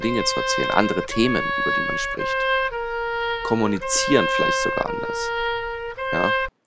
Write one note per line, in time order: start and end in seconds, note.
0.00 1.07 C5
1.10 2.17 C#5
2.17 2.71 C5
2.71 3.79 A#4
3.80 4.86 C5
4.86 5.94 A#4
5.97 6.49 C5